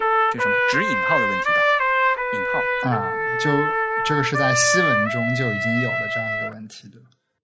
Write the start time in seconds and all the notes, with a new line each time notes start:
0.00 A4
0.38 B4
0.73 C5
1.44 D5
1.79 C5
2.17 B4
2.91 A4
4.33 D5
5.05 E5